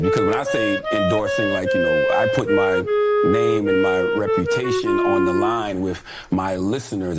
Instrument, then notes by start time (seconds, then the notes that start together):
clarinet
0.00 A4
0.44 C#5
0.82 D#5
1.23 C#5
1.63 C5
2.44 A#4
2.84 G#4
3.62 A#4
4.24 A4
4.44 A#4
4.61 F#4
4.83 F4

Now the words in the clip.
Because when I say endorsing, like you know, I put my name and my reputation on the line with my listeners.